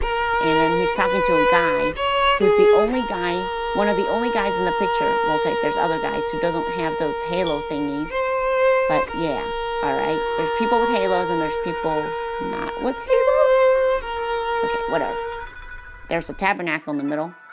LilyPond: \new Staff \with { instrumentName = "violin" } { \time 4/4 \tempo 4 = 124 ais'2 b'2 | cis''4 gis'4 ais'2~ | ais'1~ | ais'1~ |
ais'8. c''2 ais'4~ ais'16~ | ais'1~ | ais'2. c''4~ | c''4 ais'2. | }